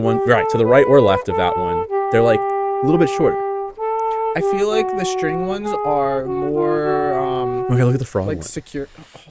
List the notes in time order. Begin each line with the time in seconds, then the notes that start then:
0.00 G4
0.31 A4
0.62 B4
1.27 A4
1.86 G4
3.76 A4
4.36 G4
4.66 F#4
5.59 G#4
6.22 F#4
6.51 F4
6.80 F#4